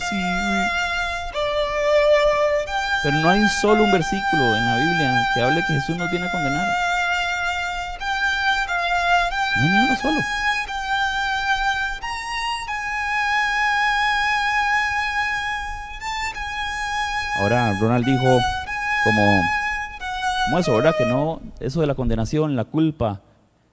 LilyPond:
\new Staff \with { instrumentName = "violin" } { \time 4/4 \tempo 4 = 90 f''2 d''2 | g''4. f''8 g''2~ | g''4 f''2. | g''4 f''4 g''4 gis''4 |
g''2 ais''4 gis''4~ | gis''1 | a''8 gis''2~ gis''8 fis''4 | gis''2 fis''4 dis''4 | }